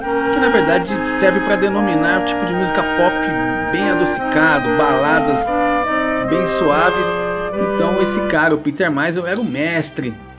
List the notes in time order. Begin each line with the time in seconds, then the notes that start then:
0.00 A#3 C#4 A#4 G5
0.86 C4 D#4 G#4 G#5
1.68 A#3 D4 A#4
2.51 D#4 G5
3.76 D4 F4
4.17 C4 D#4 D#5
4.62 A#3 D4
5.02 A3 C4 F5
5.44 B3 D4 D5
5.83 C4 D#4 D#5
6.27 G4 C5
6.69 F3 G#4 D5
7.51 G3 G4 B4
7.92 F4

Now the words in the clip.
que na verdade serve para denominar o tipo de música pop bem adocicado, baladas bem suaves. Então esse cara, o Peter Meisel, era o mestre